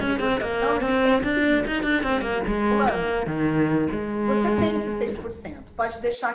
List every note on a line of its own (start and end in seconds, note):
0.00 0.19 C#4
0.19 0.40 C4
0.40 0.81 A#3
0.81 1.22 C4
1.23 1.64 D4
1.66 1.83 D#4
1.83 2.03 D4
2.03 2.21 C4
2.21 2.42 A#3
2.47 2.88 G#3
2.89 3.26 A#3
3.26 3.88 D#3
3.91 5.14 G#3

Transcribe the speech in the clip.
a, negociação, eu disse a ele o seguinte, tipo assim, fulano, você tem esse 6%, pode deixar